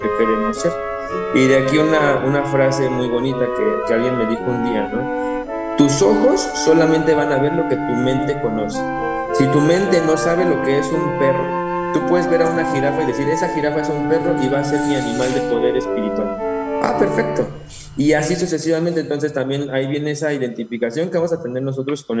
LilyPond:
<<
  \new Staff \with { instrumentName = "flute" } { \time 4/4 \tempo 4 = 110 dis''4 e''4 dis''2 | cis''2 dis''4 e''4 | fis''2 e''4 fis''4~ | fis''4 f''2. |
g''4 f''8 g''2~ g''8 | a''2 g''2 | a''4 fis''2.~ | fis''4 e''4. d''4. | }
  \new Staff \with { instrumentName = "flute" } { \time 4/4 c''4 cis''2 c''4 | gis'4. ais'8 b'2 | ais'4 b'4 a'2~ | a'1 |
c''2 d''4 c''4~ | c''2~ c''8 d''8 c''8 ais'8 | a'1 | b'2 a'2 | }
  \new Staff \with { instrumentName = "clarinet" } { \time 4/4 gis'2 a'4 gis'8 fis'8 | e'2 fis'4 gis'4 | cis'4 d'4 e'4 d'4~ | d'1 |
e'4 f'2 e'4 | f'2. e'4~ | e'4 d'2.~ | d'2 cis'4 fis'4 | }
  \new Staff \with { instrumentName = "tuba" } { \time 4/4 gis4 cis'4 fis4 gis4 | cis4 cis'4 b8 a8 gis4 | fis4 b4 cis'4 d'4~ | d'4 d2 d'4 |
c'8 ais8 a4 ais4 c'4 | f2 c'2 | cis'4 d'4 d4 d'8 cis'8 | b8 a8 g4 a4 d4 | }
>>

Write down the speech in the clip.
qué queremos ser. Y de aquí una, una frase muy bonita que, que, alguien me dijo un día, ¿no? Tus ojos solamente van a ver lo que tu mente conoce. Si tu mente no sabe lo que es un perro, tú puedes ver a una jirafa y decir, esa jirafa es un perro y va a ser mi animal de poder espiritual. Ah, perfecto. Y así sucesivamente, entonces también ahí viene esa identificación que vamos a tener nosotros con